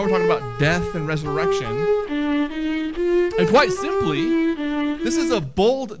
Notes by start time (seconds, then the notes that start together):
0.02 A4
0.39 G#4
1.25 G4
1.64 G#4
2.08 D4
2.49 D#4
2.96 F4
3.31 A4
3.56 F#4
3.76 G4
4.16 E4
4.56 D4
4.99 E4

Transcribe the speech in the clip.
we're talking about death and resurrection. And quite simply, this is a bold